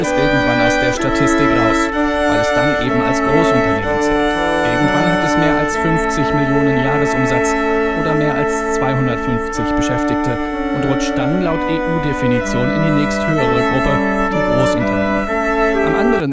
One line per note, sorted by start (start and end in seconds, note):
0.00 0.98 B3
0.00 0.95 D4
0.00 0.97 B4
0.00 0.96 G5
0.96 1.93 C#4
0.96 1.92 E4
0.96 11.45 A4
0.96 1.91 E5
1.91 2.85 D4
1.91 2.88 D4
1.91 2.87 F#5
2.85 3.83 A3
2.85 3.80 C#4
2.85 3.81 E5
3.81 4.31 D3
3.81 5.72 D4
3.81 5.72 F#5
4.33 4.80 E3
4.80 5.27 F#3
5.27 5.71 D3
5.71 9.52 A3
5.71 9.55 C#4
5.71 9.53 E5
9.53 10.48 D4
9.53 13.36 D4
9.53 12.39 F#5
10.51 11.46 C#4
11.46 12.42 B3
11.46 13.36 B4
12.39 13.35 G3
12.39 14.30 E5
13.35 13.82 A3
13.35 14.31 C#4
13.35 14.78 A4
13.82 14.29 G3
14.29 14.77 F#3
14.29 15.26 D4
14.29 14.79 D5
14.78 15.26 G3
14.78 15.26 B4
14.78 16.20 E5
15.26 16.20 A3
15.26 16.20 C#4
15.26 15.74 A4
15.74 16.20 G4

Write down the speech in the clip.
es irgendwann aus der Statistik raus, weil es dann eben als Großunternehmen zählt. Irgendwann hat es mehr als 50 Millionen Jahresumsatz oder mehr als 250 Beschäftigte und rutscht dann laut EU-Definition in die nächsthöhere Gruppe, die Großunternehmen. Am anderen